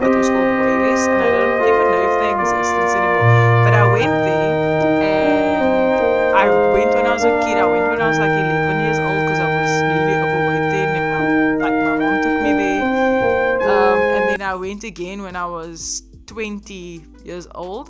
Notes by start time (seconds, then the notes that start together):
0.00 C4 G4 C5 D#5
1.20 A#3
1.59 A3 F4
2.37 A#3 A#4 D5
3.20 A#2
3.98 D#3 D#4 G5
4.79 D#4
5.21 D4
5.58 C4 C5
5.99 A#3
6.39 G#3 F5
7.19 A#3 D4 A#4
7.98 D#3 D#4 G5
11.18 D#4
11.59 F5
11.99 G5
12.42 D4
12.78 C4 C5
13.21 A#3
13.59 G#3 G#5